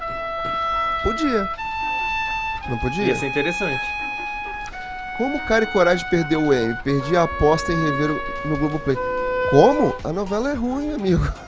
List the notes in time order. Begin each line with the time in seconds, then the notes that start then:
0.00 E5
1.57 A5
2.60 G#5
4.72 F#5
6.86 C#5
8.94 B4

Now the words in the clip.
Podia. Não podia? Ia ser interessante. Como cara e coragem perdeu o M? Perdi a aposta em rever no Globoplay. Como? A novela é ruim, amigo.